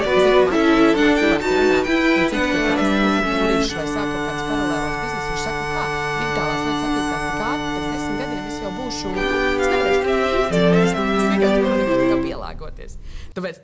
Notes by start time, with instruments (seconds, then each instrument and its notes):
0.00 cello B3, viola F#4, violin B4 D5
0.49 cello C#4, viola E4, violin A4 E5
0.94 cello D4, viola D4, violin F#5
1.15 viola E4, violin G5
1.39 cello D#4, viola F#4, violin B4 A5
1.83 cello E4, viola E4, violin G5
2.32 cello B3, viola D4, violin F#5
2.54 cello A3
2.76 cello G3, violin E5
3.22 cello A3, viola C#4, violin A4
3.68 cello D3, viola D4, violin F#5
9.13 cello B3, violin G4 G5
9.58 violin F5
10.02 cello C4, viola C4, violin E5
10.49 cello F3, violin A4 D5
10.73 violin E5
10.84 violin F5
10.93 cello G3, violin G4 E5
11.40 viola B3, violin D5
11.62 violin C5
11.84 cello C3, viola E4